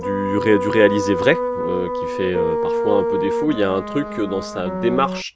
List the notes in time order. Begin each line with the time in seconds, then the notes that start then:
0.00 B3
2.32 A#3
3.47 G#3
4.63 F#3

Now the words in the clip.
du, ré- du réalisé vrai, qui fait parfois un peu défaut. Il y a un truc dans sa démarche